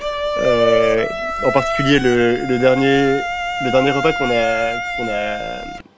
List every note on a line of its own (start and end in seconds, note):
0.00 0.97 D5
0.97 1.94 E5
1.94 2.17 F#5
2.17 5.80 F5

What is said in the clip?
Euh, en particulier le, le dernier, le dernier repas qu'on a, qu'on a,